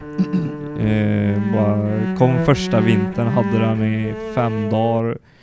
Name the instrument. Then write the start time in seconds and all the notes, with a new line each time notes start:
cello
0.00 D3
1.22 G3
1.88 F#3
2.20 E3
2.49 F#3
3.13 G3
3.76 A3